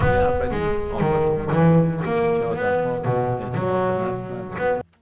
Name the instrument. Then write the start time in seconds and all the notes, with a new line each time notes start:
double bass
0.00 B3
0.50 G#3
1.00 D#3
1.52 E3
2.05 A#3
2.55 B3
3.04 B2
3.54 F#3
4.58 B3